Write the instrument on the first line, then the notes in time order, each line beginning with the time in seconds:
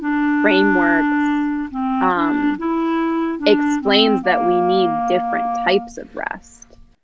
clarinet
0.00 D4
1.70 C4
2.15 D4
2.58 E4
3.38 D4
3.81 C4
4.22 A#3